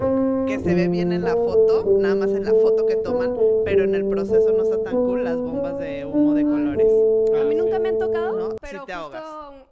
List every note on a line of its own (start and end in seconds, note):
0.00 0.60 C4
0.64 1.22 F3
1.22 1.50 A#3
1.50 1.81 A3
1.84 2.44 G3
2.44 3.06 A3
3.07 3.36 B3
3.36 3.67 A3
3.69 4.28 G3
4.28 4.89 A3
4.91 5.51 B3
5.51 6.12 C#4
6.12 6.73 D4
6.75 8.58 A3